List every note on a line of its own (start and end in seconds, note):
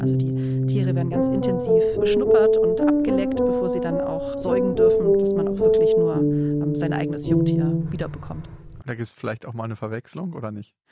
0.00 1.11 C3
1.13 1.40 C4
1.40 1.65 B3
1.65 1.93 A3
1.96 2.24 G#3
2.25 2.78 A3
2.78 3.06 D4
3.07 3.35 C4
3.35 3.89 B3
3.89 4.44 C#4
4.46 4.74 B3
4.76 5.03 A3
5.03 5.58 G3
5.59 6.13 A3
6.13 7.24 D3
7.27 7.82 E3